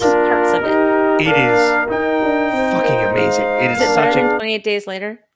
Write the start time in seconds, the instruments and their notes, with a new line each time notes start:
0.00 tuba A#3, trombone D4, horn F4, trumpet A#4
0.62 tuba D#4, trombone D#4, horn G4
1.24 tuba A#3, trombone D4, horn A#4, trumpet F5
1.88 trombone D#4, tuba D#4, trumpet G5
2.22 tuba D4
2.51 tuba C4, horn C5
2.81 tuba A#3
3.12 tuba G#3, trumpet F5
3.76 tuba A#3, trombone D4, horn A#4
4.08 tuba B3, horn G#4